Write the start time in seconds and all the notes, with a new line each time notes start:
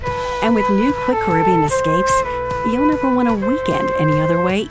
0.02 B4
1.12 A4
1.69 C5
2.23 B4
3.41 C5